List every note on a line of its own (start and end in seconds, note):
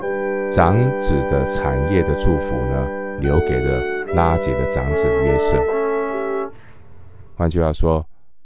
0.00 3.25 G3
0.00 4.87 D4
0.00 3.24 B4
0.00 3.23 G5
3.23 4.05 A3
3.23 4.07 F#4
3.23 4.04 F#5
4.05 4.86 G3
4.05 4.86 B4
4.05 6.50 E5
4.86 6.48 A3
4.86 5.25 C#4
4.86 6.07 A4
5.25 5.65 D4
5.71 6.52 C#4
6.10 6.50 G4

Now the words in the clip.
长子的产业的祝福呢，留给了拉结的长子约瑟。换句话说，